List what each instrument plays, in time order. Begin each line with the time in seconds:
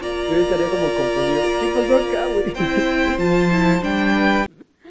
0.00 cello A#3, viola F4, violin D5 A#5
2.54 cello C4, viola E4, violin C5 G5
3.18 cello F3, viola F4, violin A5
3.51 viola E4
3.81 cello G3, viola D4, violin G5
4.15 violin B4